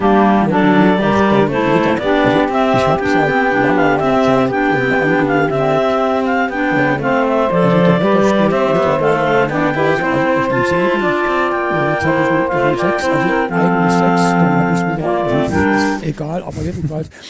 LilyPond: <<
  \new Staff \with { instrumentName = "clarinet" } { \time 4/4 \tempo 4 = 120 g'4 d''2 c''4 | d''4 e''4 g''4. f''8 | e''4 g''4. f''8 e''4~ | e''8 f''8 g''4 f''8 e''8 d''4~ |
d''4 e''4 f''4 g''4~ | g''4 a''2 g''4~ | g''4 f''8 g''4. f''4~ | f''2 d''4 g''4 | }
  \new Staff \with { instrumentName = "saxophone" } { \time 4/4 d'4 a'4 ais'4 a'4 | g'1~ | g'1~ | g'2 c''2 |
b'4 c''2 d''8 b'8 | c''2 d''2 | c''4. d''8 c''8 ais'8 a'4~ | a'2 f'4 ais'4 | }
  \new Staff \with { instrumentName = "clarinet" } { \time 4/4 ais4 d'4 g'4 e'4 | d'4 c'4 d'8 c'8 d'4 | c'4 d'8 c'8 d'4 c'4~ | c'4 d'4 c'4 a'4 |
g'2 a'4 d'8 g'8 | e'4 f'2. | e'4 f'4 e'4 c'4~ | c'2 ais8 c'8 d'4 | }
  \new Staff \with { instrumentName = "cello" } { \time 4/4 g4 fis4 g4 a4 | b4 c'4 b2 | c'4 b2 c'4~ | c'4 b4 a4 f4 |
g4 c'8 b8 a4 b8 e'8 | c'4 f'8 e'8 d'8 c'8 ais4~ | ais4 a8 ais8 c'4 f4~ | f2 ais8 a8 g4 | }
>>